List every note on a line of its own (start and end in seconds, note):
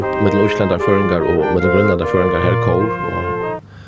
0.00 0.20 C4
0.00 0.80 D#4
0.00 0.36 G4
0.00 0.78 C5
0.22 0.42 A#3
0.37 0.77 G#3
0.37 1.17 G#4
0.77 0.97 G3
0.77 1.19 F4
0.77 1.18 D5
1.00 1.20 F3
1.19 1.60 G3
1.19 1.39 D#4
1.19 1.61 A#4
1.19 1.41 D#5
1.39 1.59 D4
1.39 1.58 G5
1.58 2.01 A3
1.58 2.00 C4
1.58 2.01 C5
1.58 1.98 F5
2.00 2.40 A#3
2.00 3.40 F4
2.00 3.01 A#4
2.00 2.78 D5
2.40 2.79 A#2
2.78 3.59 F3
2.78 3.58 C5
3.01 3.11 A4
3.12 3.19 G4
3.19 3.59 A4
3.41 3.59 D#4